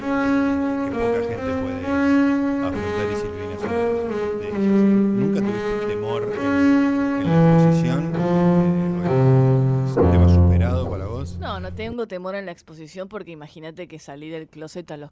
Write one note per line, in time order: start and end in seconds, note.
0.00 0.91 C#4
0.92 1.36 A#3
1.36 1.81 C4
1.81 2.72 C#4
2.73 3.64 G#3
3.67 4.10 A#3
4.10 4.53 G#3
4.53 5.44 G3
5.44 6.35 G#3
6.37 7.25 C#4
7.25 8.16 E3
8.17 9.07 F3
9.07 9.98 C3
10.00 10.91 F2